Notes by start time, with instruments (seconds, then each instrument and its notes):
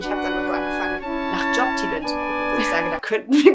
0.00 bassoon D4, saxophone F#4, oboe B4 F#5
0.52 oboe G#5
0.98 bassoon C#4, saxophone E4, oboe C#5 A5
1.99 bassoon B3, saxophone D4, oboe D5 G#5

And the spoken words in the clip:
ich habe dann so angefangen, nach Jobtiteln zu gucken, wo ich sage, da könnten wir